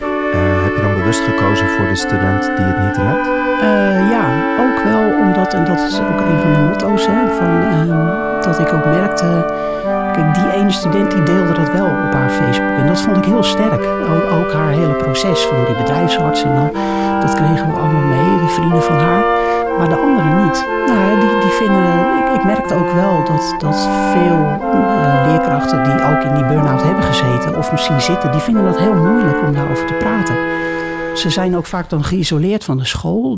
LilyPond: <<
  \new Staff \with { instrumentName = "flute" } { \time 4/4 \tempo 4 = 61 d''4 e''4 fis''4 g''4~ | g''4 fis''4 e''2 | d''1 | b'4 d''2 e''4 |
f''4 g''4 a''4 f''4 | g''4 a''4 g''4 a''4 | g''4 f''4 e''4 d''4 | e''8 d''8 c''4 b'2 | }
  \new Staff \with { instrumentName = "oboe" } { \time 4/4 a'2. b'4 | a'2 b'4 a'8 g'8 | fis'2 g'4 a'4 | g'4. a'8 b'4 c''4~ |
c''4 ais'4 a'4 d''4 | c''1 | b'4 c''4 g'4 a'4 | b'4 e'8 fis'8 gis'2 | }
  \new Staff \with { instrumentName = "clarinet" } { \time 4/4 fis'4 e'4 d'2 | e'4 d'2 cis'4 | a2 b4 d'4~ | d'2 g'2 |
c'8 d'8 e'4 f'2 | e'4 f'4 e'4 f'8 e'8 | d'4 c'2. | b4 c'8 d'8 e'2 | }
  \new Staff \with { instrumentName = "bassoon" } { \time 4/4 d'4 cis'4 c'4 b4 | cis'4 d'4 g4 a4 | d2 g4 fis4 | g2. c'8 ais8 |
a4 g4 f4 ais4~ | ais8 c'8 a8 ais8 c'4 f4 | g4 a8 b8 c'4 fis4 | gis4 a4 e2 | }
>>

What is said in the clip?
Eh, heb je dan bewust gekozen voor de student die het niet redt? Eh, ja, ook wel omdat, en dat is ook een van de motto's, hè, van, ehm, dat ik ook merkte. Kijk, die ene student die deelde dat wel op haar Facebook. En dat vond ik heel sterk. Ook, haar hele proces van die bedrijfsarts en al. Dat kregen we allemaal mee, de vrienden van haar. Maar de anderen niet. Nou, die, die vinden. Ik, ik merkte ook wel dat, dat veel eh, leerkrachten die ook in die burn-out hebben gezeten, of misschien zitten, die vinden dat heel moeilijk om daarover te praten. Ze zijn ook vaak dan geïsoleerd van de school.